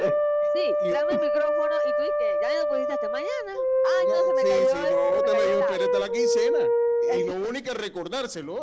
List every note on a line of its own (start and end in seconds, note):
0.00 3.51 D5
3.54 4.79 C5
4.79 5.75 C#5
5.75 6.07 B4
6.07 7.34 A#4